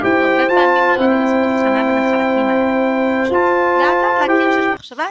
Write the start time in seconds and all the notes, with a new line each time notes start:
0.00 E4 G4 C5 G5
0.48 F4 A5
0.97 C4 E4 G5
3.30 F4 A5
4.25 E4 G4 G5